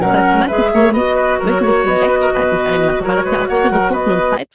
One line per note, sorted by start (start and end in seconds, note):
0.00 0.47 F#3
0.00 0.48 C#4
0.00 0.46 A#4
0.00 0.47 F#5
0.47 0.73 G#3
0.47 0.95 G#4
0.47 0.70 B4
0.47 0.93 E5
0.74 0.91 A#3
0.74 0.93 C#5
0.91 1.37 B3
0.91 4.37 F#4
0.91 1.15 D#5
0.91 1.40 D#5
1.15 1.38 B4
1.39 1.64 F#3
1.39 1.62 A#4
1.39 1.87 C#5
1.62 1.85 A#3
1.62 2.06 C#5
1.85 2.31 B3
1.85 3.01 D#5
2.06 2.18 B4
2.21 2.32 A#4
2.32 2.99 B2
2.32 3.02 B4
2.99 3.22 F#3
2.99 3.24 A#4
2.99 3.47 C#5
3.24 3.47 G#3
3.24 3.47 B4
3.47 3.70 A#3
3.47 3.71 C#5
3.47 3.93 F#5
3.70 3.92 F#3
3.70 3.91 A#4
3.91 4.37 B3
3.91 4.37 B4
3.91 4.37 D#5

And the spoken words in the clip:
Das ja. heißt, die meisten Kommunen möchten sich auf diesen Rechtsstreit nicht einlassen, weil das ja auch viel Ressourcen und Zeit